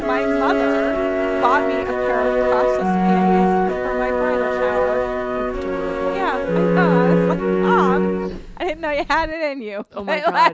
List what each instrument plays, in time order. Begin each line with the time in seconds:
0.00 cello C#4, clarinet G#4, flute E5
0.91 cello A#3, clarinet F#4
1.85 cello B3, flute D#5
2.74 cello A#3, flute F#5
2.80 cello F#3
3.68 cello B3, flute D#5
5.52 cello A#3 C#4, flute C#5
6.43 cello F3, clarinet G#4, flute B4
7.37 cello F#3, clarinet F#4, flute A#4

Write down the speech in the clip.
my mother bought me a pair of crotchless panties for my bridal shower. Adorable. Yeah, I know. I was like, "Mom, I didn't know you had it in you." Oh my But, God.